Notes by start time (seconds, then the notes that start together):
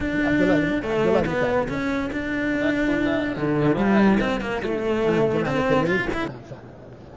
0.00 D4
0.82 A3
1.26 B3
1.68 C#4
2.12 D4
3.36 D3
3.76 G3
4.20 C4
4.41 A#3
4.62 A3
5.45 C4
5.86 F4
6.13 E4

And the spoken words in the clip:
عبد الله بن عبد الله بن كعب أيوه. هناك قلنا الجماعة إلا الترمذي. آه الجماعة إلا الترمذي؟ أيه. نعم صح.